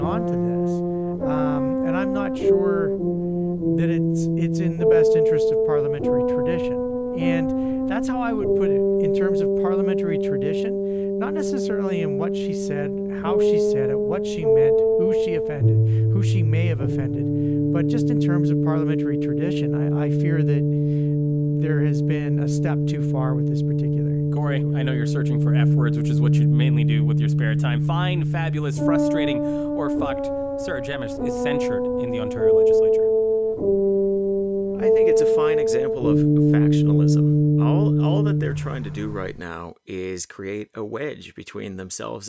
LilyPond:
\new Staff \with { instrumentName = "tuba" } { \time 4/4 \tempo 4 = 50 f4 c'4 g8 f8 e4 | a4 b4 c'4 g4~ | g2. gis4 | a4 a,4 d2~ |
d1~ | d1 | d'4 cis'4 b4 a4 | g4 a4 d2 | }